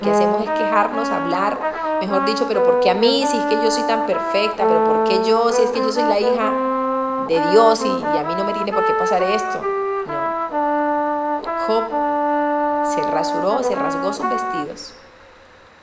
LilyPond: \new Staff \with { instrumentName = "trombone" } { \time 4/4 \tempo 4 = 131 gis4 dis'4 cis'4. dis'16 e'16 | dis'8 cis'4 b4 ais8 d'4~ | d'4 e'4 a2 | b8 c'8 d'8 b8 c'2 |
d'4 c'8 d'8 e'4 a'4 | fis'4 g'4 e'4 d'4~ | d'4 e'4 d'2~ | d'4. cis'16 b16 cis'4 fis'4 | }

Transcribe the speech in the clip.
que hacemos es quejarnos, hablar, mejor dicho, pero ¿por qué a mí si es que yo soy tan perfecta? ¿Pero por qué yo si es que yo soy la hija de Dios y, a mí no me tiene por qué pasar esto? No. Job se rasuró, se rasgó sus vestidos